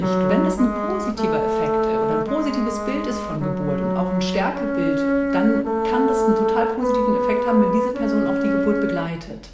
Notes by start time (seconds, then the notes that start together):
0.01 F#3
0.56 G#3
1.16 A3
2.26 G#3
3.39 F#3
4.53 C#4
5.64 A3
6.79 B3
7.92 C#4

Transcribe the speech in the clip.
Richtung. Wenn das ein positiver Effekt äh, oder ein positives Bild ist von Geburt und auch ein Stärkebild, dann kann das einen total positiven Effekt haben, wenn diese Person auch die Geburt begleitet.